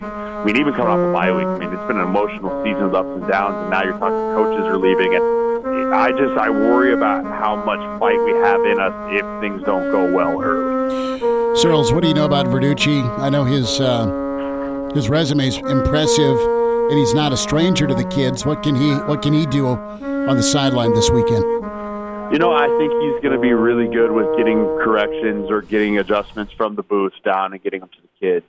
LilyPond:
\new Staff \with { instrumentName = "bassoon" } { \time 4/4 \tempo 4 = 75 gis4 f8 fis8 gis4 cis4 | gis4 a4 ais4 c'4 | cis'4 gis4 ais4 gis4 | cis'4 c'4 ais4 fis4 |
gis4 cis2~ cis8 c'8 | ais4. gis8 fis4 gis4~ | gis4 cis'4 ais4 gis4 | ais4 ais,4 dis2 | }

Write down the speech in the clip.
I mean, even coming off a bye week, I mean, it's been an emotional season with ups and downs, and now you're talking coaches are leaving, and I just I worry about how much fight we have in us if things don't go well early. Sirles, what do you know about Verducci? I know his uh, his resume is impressive, and he's not a stranger to the kids. What can he What can he do on the sideline this weekend? You know, I think he's going to be really good with getting corrections or getting adjustments from the booth down and getting them to the kids.